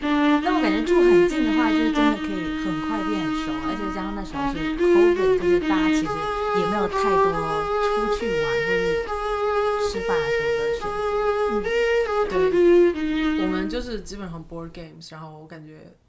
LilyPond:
\new Staff \with { instrumentName = "viola" } { \time 4/4 \tempo 4 = 139 d'4 dis'4 f'4 dis'4~ | dis'8 d'8 dis'2.~ | dis'2 cis'8 dis'8 f'4 | fis'8 f'8 dis'4 gis'2 |
g'4 gis'2 ais'4~ | ais'4 gis'2 ais'4~ | ais'4 gis'2 ais'4 | gis'8 fis'8 f'4 dis'2 | }